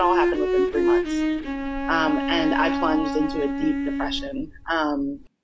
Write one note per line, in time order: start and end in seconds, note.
0.00 0.34 F4
0.34 0.70 F#4
0.73 1.05 F4
1.05 1.40 D#4
1.44 4.27 C#4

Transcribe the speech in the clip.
all happened within three months. Um, and I plunged into a deep depression um,